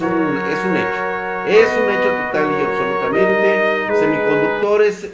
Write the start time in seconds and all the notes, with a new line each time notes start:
0.00 F#3 F#4 A#4 C#5
1.55 B3 B4 D#5
2.31 F#3 A#4 C#5
3.10 G3 D#4 D#5
3.86 G#3 G#4 B4